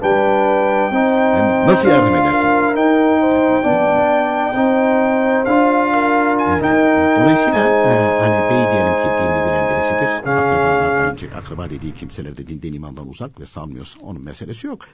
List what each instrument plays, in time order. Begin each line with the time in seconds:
0.00 tuba G3, trombone D4, horn B4, trumpet G5
0.90 tuba C4, trombone D#4, horn C5
1.83 tuba D4, trombone F4, trumpet F5
2.29 horn A#4
2.74 tuba D#4, trombone D#4, trumpet G5
3.20 horn C5
3.62 tuba B3, trombone D4, horn D5
4.54 tuba C4, trombone D#4, horn C5
5.45 tuba D4, trombone F4, trumpet F5
5.92 horn A#4
6.38 trumpet G#5
6.59 trombone D#4, tuba D#4, trumpet G5
7.52 tuba G#3, horn C5, trumpet G#5
10.23 tuba C#3, trombone C#4, horn G#4, trumpet F5